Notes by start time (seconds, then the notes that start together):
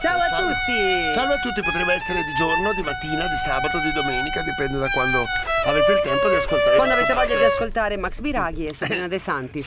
0.00 F#5
1.62 G#5
2.00 A5
2.83 F#5
4.84 G5
5.24 F#5
5.47 E5
5.64 D5
6.06 C#5
6.48 D5
6.84 E5
7.17 D5
7.28 C#5